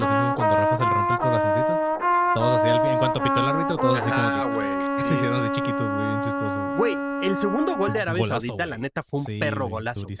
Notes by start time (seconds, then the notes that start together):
0.00 C#4
0.40 D#4
0.80 F4
1.19 D#4
2.00 F4
2.39 D#4
3.17 C#4
3.79 C4
4.03 C#4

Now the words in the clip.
Los Simpsons cuando Rafa se le rompe el corazoncito. Todos así al fin. En cuanto pitó el árbitro, todos así Ajá, como que. güey. se sí, hicieron sí, así chiquitos, güey, bien chistoso, güey. Güey, el segundo gol de Arabia Golazo, Saudita, la neta, fue un Sí, perro golazo.